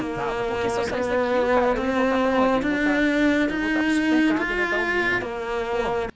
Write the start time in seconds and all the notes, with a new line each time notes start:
0.00 A#3
0.90 B3
1.77 C4
2.62 D4
3.49 D#4
4.37 F4
5.21 A#3